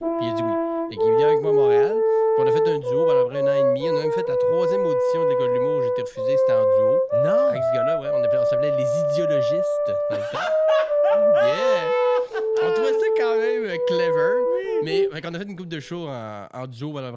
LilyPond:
\new Staff \with { instrumentName = "horn" } { \time 4/4 \tempo 4 = 127 e'2 a'4 gis'4 | a'2 b'4 cis''4 | b'8 ais'8 b'2.~ | b'4 c''2 d''4 |
e''4 d''2.~ | d''2 dis''4 d''4~ | d''8 c''8 b'4 a'2~ | a'4 b'2 a'8 g'8 | }